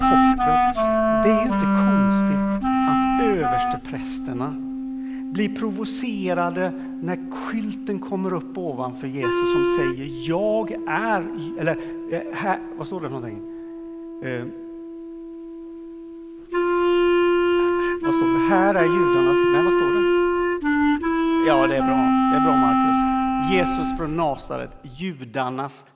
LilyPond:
\new Staff \with { instrumentName = "clarinet" } { \time 4/4 \tempo 4 = 80 c'8 b8 a4 g4. c'8~ | c'8 b8 c'2.~ | c'1~ | c'16 f'4 e'2~ e'8.~ |
e'1~ | e'2 f'2 | e'4 f'2~ f'8 d'8 | e'4 c'2. | }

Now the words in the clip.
hoppet. Det är ju inte konstigt att översteprästerna blir provocerade när skylten kommer upp ovanför Jesus som säger jag är... Eller eh, här, vad står det för någonting? Eh, vad står det? Här är judarnas... Nej, vad står det? Ja, det är bra. Det är bra, Markus. Jesus från Nasaret, judarnas